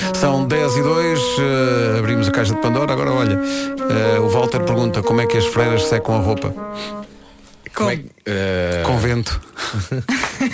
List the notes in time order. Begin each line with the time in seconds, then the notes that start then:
0.00 F#3
0.49 B3
1.49 C4
2.02 C#4
2.49 D#4
3.03 C#4
3.77 C4
4.02 A#3
4.53 F3
5.01 A#3
5.53 D#3
6.05 C#3
6.55 G#3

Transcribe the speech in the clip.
São 10 e 2, eh, abrimos a caixa de Pandora. Agora, olha, eh, o Walter pergunta como é que as freiras secam a roupa. Como é que, eh, Com vento.